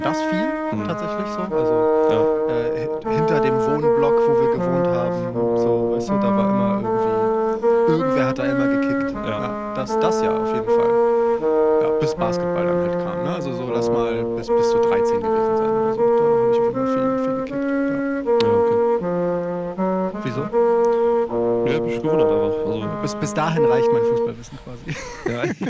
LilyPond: \new Staff \with { instrumentName = "bassoon" } { \time 4/4 \tempo 4 = 79 dis'4 gis4 dis2 | a4 ais4 f4 ais,4 | g4 a4 ais8 c'8 cis'4 | gis4 a4 ais4 dis4 |
f2 ais,4 ais4 | a4 ais4 c'4 cis'4 | ais4 f4 fis8 gis8 ais4 | ais,4 dis4 gis4 ais4 | }